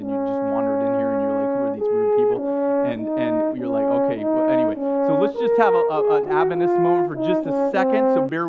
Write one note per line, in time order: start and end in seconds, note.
0.00 1.77 C#4
1.77 2.36 G#4
2.36 2.95 C#4
2.96 3.56 D#4
3.57 4.16 C#4
4.16 4.74 D#4
4.74 5.33 C#4
5.34 5.94 A#4
5.94 6.23 G#4
6.26 6.51 F#4
6.51 7.10 F4
7.14 7.42 D#4
7.42 7.71 C#4
7.71 8.29 C4